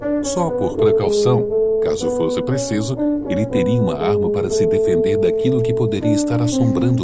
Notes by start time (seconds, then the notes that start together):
0.01 D4
0.23 C#4
0.47 B3
0.77 A3
1.00 G#3
1.49 A3
2.00 B3
2.49 C#4
2.96 D4
3.25 C#4
3.50 B3
3.98 G#3
4.49 A3
6.02 D4
6.51 C4